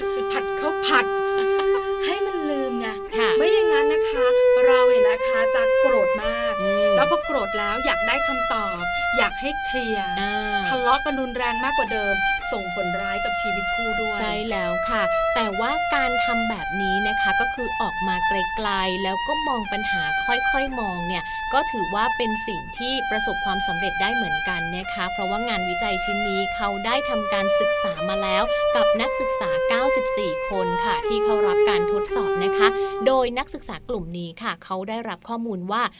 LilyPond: \new Staff \with { instrumentName = "violin" } { \time 4/4 \tempo 4 = 58 g'2. a'4 | b'4 c''4 d''4 e''4~ | e''8 f''8 g''2 a''8 g''8 | f''2 e''4 f''4 |
g''4 a''4 ais''4 g''4 | a''2 g''2 | f''2 d''4 dis''8 d''8 | c''4. ais'8 gis'4 g'4 | }